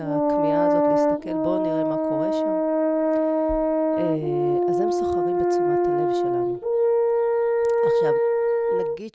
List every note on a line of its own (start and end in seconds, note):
0.00 1.19 D4
1.19 4.19 D#4
4.22 6.62 F4
6.62 9.01 A#4